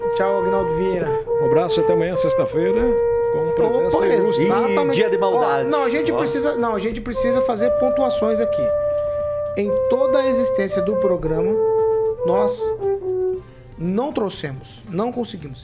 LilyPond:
\new Staff \with { instrumentName = "horn" } { \time 4/4 \tempo 4 = 143 ais'2~ ais'8 a'8 ais'4 | a'4 c''4 ais'2~ | ais'1~ | ais'1~ |
ais'4 c''4 d''2~ | d''2. c''4~ | c''4. d''8 c''8. ais'16 a'4~ | a'4 b'4 a'8 g'8 fis'4 | }